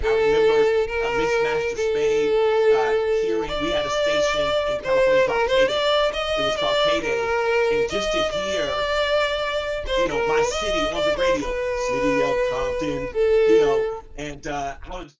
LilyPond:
\new Staff \with { instrumentName = "violin" } { \time 4/4 \tempo 4 = 137 a'2 ais'2 | a'1 | d''2. c''4 | ais'8 c''8 d''4 dis''4 d''4 |
ais'2 dis''4 d''4~ | d''2~ d''8 c''8 ais'4 | dis''4 d''8 c''8 b'2~ | b'2 a'2 | }